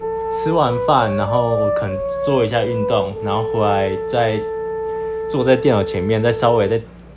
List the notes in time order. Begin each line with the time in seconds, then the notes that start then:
0.00 A4
0.64 B4
0.96 C#5
1.25 D5
1.87 C#5
2.51 B4
3.12 A4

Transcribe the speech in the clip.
吃完饭，然后可能做一下运动，然后回来再坐在电脑前面，再稍微再